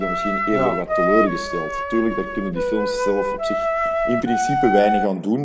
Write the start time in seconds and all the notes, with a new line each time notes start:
0.00 E5
0.87 D#5
1.26 C#5
2.54 B4
3.38 E5
4.24 F#5